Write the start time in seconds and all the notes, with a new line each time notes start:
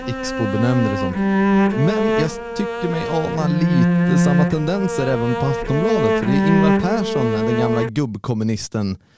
0.00 C4
1.14 G3
1.70 A3
2.26 A#3
3.39 F3
4.52 A#3
5.66 A3
6.25 G3
6.80 A3